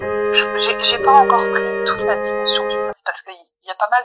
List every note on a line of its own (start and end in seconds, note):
0.00 0.97 G#3
0.00 0.98 G#4
0.00 0.96 C5
0.00 2.93 D#5
0.96 1.95 G3
0.96 1.99 A#4
0.96 1.95 C#5
1.97 2.93 G#3
1.97 2.93 G#4
1.97 2.93 C5